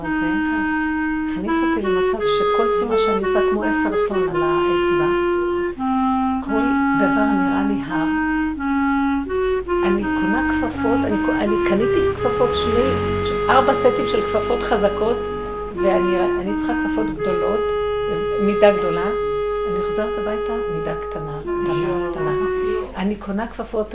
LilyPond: \new Staff \with { instrumentName = "clarinet" } { \time 4/4 \tempo 4 = 84 dis'2 e'8 fis'8 gis'4 | a'8 fis'8 dis'8 gis'16 fis'16 f'2 | c'4 cis'2 dis'4 | cis'4 fis'8 f'8 dis'4 cis'8 dis'8 |
f'8 g'8 gis'2.~ | gis'2 f'4 dis'4 | gis'1~ | gis'2 f'4 fis'4 | }